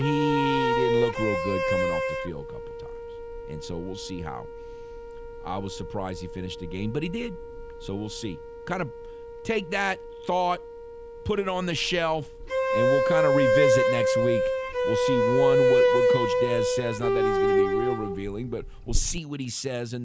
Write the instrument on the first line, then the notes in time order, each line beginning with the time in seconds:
violin
0.00 A#4
1.13 C5
2.27 A#4
12.48 C5
14.73 B4
17.00 G4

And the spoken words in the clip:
He didn't look real good coming off the field a couple times. And so we'll see how. I was surprised he finished the game, but he did. So we'll see. Kind of take that thought, put it on the shelf, and we'll kind of revisit next week. We'll see one what, what Coach Des says. Not that he's going to be real revealing, but we'll see what he says in